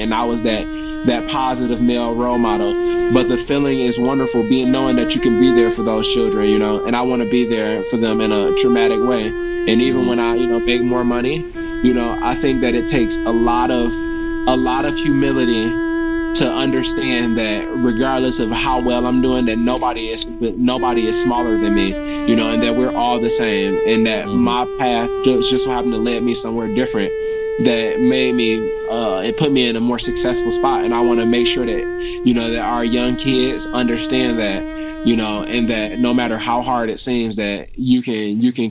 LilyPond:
\new Staff \with { instrumentName = "viola" } { \time 4/4 \tempo 4 = 52 dis'2 f'4 ais'4 | dis'8 f'8 g'4 ais'4 g'4 | f'2 e'2~ | e'1~ |
e'2 f'8 e'8 d'4 | a'4 g'2 a'4~ | a'2 f'2 | dis'1 | }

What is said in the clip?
And I was that that positive male role model. But the feeling is wonderful being knowing that you can be there for those children you know and I want to be there for them in a traumatic way. And even mm-hmm. when I you know make more money you know I think that it takes a lot of a lot of humility to understand that regardless of how well I'm doing, that nobody is nobody is smaller than me, you know, and that we're all the same, and that my path just, just so happened to lead me somewhere different that made me uh it put me in a more successful spot and I want to make sure that you know that our young kids understand that you know and that no matter how hard it seems that you can you can